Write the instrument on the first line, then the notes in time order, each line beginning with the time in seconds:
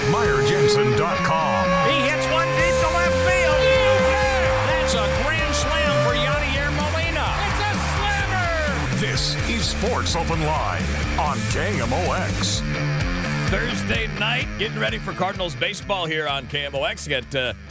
violin
0.00 G#4
1.08 C#5
2.11 C5
5.36 D5
6.41 C5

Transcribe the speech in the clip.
MeyerJensen.com. He hits one deep to left field. You bet. That's a grand slam for Yadier Molina. It's a slammer. This is Sports Open Line on KMOX. Thursday night, getting ready for Cardinals baseball here on KMOX at uh,